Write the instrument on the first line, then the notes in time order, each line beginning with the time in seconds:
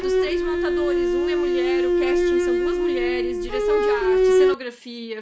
viola
0.00 F#4
0.27 F4
3.49 G#4
4.01 F#4